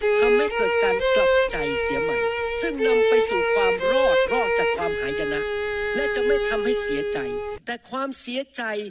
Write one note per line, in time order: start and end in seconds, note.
0.01 0.50 G#4
0.50 0.99 A#4
0.99 1.49 C5
1.49 2.75 A#4
2.78 3.27 A4
3.27 3.77 A#4
3.79 4.27 C5
4.27 4.77 A#4
4.79 7.56 G#4